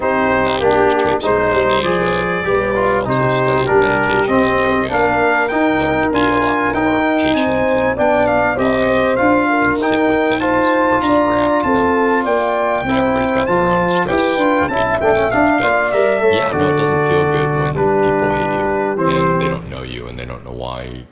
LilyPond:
<<
  \new Staff \with { instrumentName = "trumpet" } { \time 4/4 \tempo 4 = 98 c''4 g'4 c''4 d''4~ | d''4 c''4 ais'4 dis''4 | f''4 g''4 gis''4 g''4 | gis''4 g''8 f''8 dis''4 f''4 |
g''4 a''4 ais''4 a''4 | g''2 a''4 g''4 | a''8 g''8 f''4 e''4 d''4~ | d''4 b'2 c''4 | }
  \new Staff \with { instrumentName = "horn" } { \time 4/4 g'2 c''2 | b'4 g'2. | ais'1 | c''4 d''4 c''4. ais'8~ |
ais'4 c''4 d''4 a'4 | d''4 c''2 b'4 | e''4. d''4 cis''8 a'4~ | a'4 g'2. | }
  \new Staff \with { instrumentName = "trombone" } { \time 4/4 dis'4 d'4 dis'4 gis'4 | g'8 f'8 dis'4 d'4 c'4 | d'4 dis'4 f'4 dis'4~ | dis'4 d'4 g'4 f'4 |
dis'4 f'2.~ | f'4 e'4 f'4 g'8 f'8 | e'8 d'16 cis'16 d'8 f'8 ais'8 a'8 fis'4~ | fis'4 d'2 c'4 | }
  \new Staff \with { instrumentName = "tuba" } { \time 4/4 c'4 ais4 gis8 g8 f4 | g4 c4 g4 c'4 | ais4 dis'4 d'4 dis'4 | c'4 b4 c'4 d'4 |
dis'2 d'4 c'4 | ais4 c'4 f4 e'8 d'8 | cis'8 a8 d'8 ais8 g8 a8 d4~ | d4 g2 e4 | }
>>